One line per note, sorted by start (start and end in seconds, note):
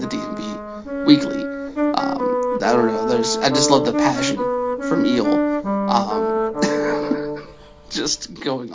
0.00 0.84 G#3
0.84 1.71 C#4
1.75 1.95 D4
1.95 2.16 C#4
2.16 2.59 B3
2.61 3.48 A3
3.49 3.91 D3
3.91 4.13 D4
4.13 4.34 C#4
4.36 4.77 B3
4.77 5.20 C#4
5.22 5.63 D4
5.63 6.07 G3
6.08 6.52 A3
6.53 7.40 D3